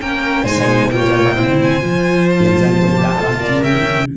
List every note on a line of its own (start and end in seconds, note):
0.00 0.44 A#3
0.00 0.45 C#4
0.00 0.43 A#4
0.00 0.45 G5
0.43 0.89 G#3
0.43 0.90 D#4
0.43 0.88 C5
0.43 0.90 G#5
0.90 1.37 A#3
0.90 1.36 F4
0.90 1.34 C#5
0.90 1.57 G5
1.34 1.82 C4
1.34 1.80 E4
1.34 3.37 C5
1.62 2.29 G#5
1.80 3.18 F3
1.80 2.92 F4
2.30 3.63 A5
2.96 3.17 G4
3.17 3.62 F4
3.17 3.38 A4
3.38 4.06 A#4
3.38 3.62 D5
3.62 4.06 C#4
3.62 4.06 E5
3.62 4.06 G5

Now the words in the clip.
kesenggol jamaah dia jatuh ke arah kiri